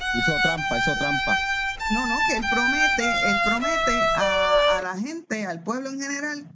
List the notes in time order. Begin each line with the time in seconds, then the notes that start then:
0.00 F#5
0.57 G5
1.79 A5
2.41 G5
2.99 F5
3.61 E5
4.19 D5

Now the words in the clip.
Hizo trampa, hizo trampa. No, no, que él promete, él promete a, a la gente, al pueblo en general,